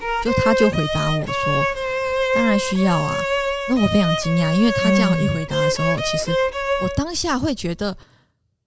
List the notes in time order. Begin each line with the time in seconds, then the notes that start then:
0.00 A#4
0.25 C5
0.72 D#5
1.27 C#5
1.74 C5
2.75 C#5
3.76 D#5
4.23 C#5
5.50 C5
5.75 C#5
5.97 D#5
6.26 C5
6.52 C#5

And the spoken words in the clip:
就他就回答我说：“当然需要啊。”那我非常惊讶，因为他这样一回答的时候，其实我当下会觉得